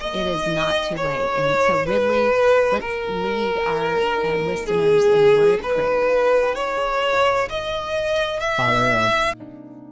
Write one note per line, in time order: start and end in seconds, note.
0.00 0.94 D#5
0.96 1.85 C#5
1.85 2.79 B4
2.80 4.66 A#4
4.66 5.60 G#4
5.62 6.55 B4
6.55 7.48 C#5
7.49 8.40 D#5
8.40 9.34 E5